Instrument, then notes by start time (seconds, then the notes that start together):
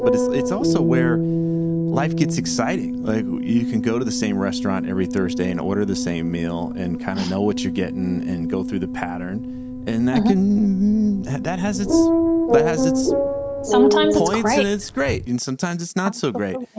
tuba
0.00 B3
0.59 E3
2.37 B3
11.89 E4
12.48 A#3
12.76 C4
13.08 C#4
13.67 G#3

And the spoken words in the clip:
But it's it's also where life gets exciting. Like you can go to the same restaurant every Thursday and order the same meal and kind of know what you're getting and go through the pattern. And that mm-hmm. can that has its that has its sometimes points it's great. and it's great and sometimes it's not so great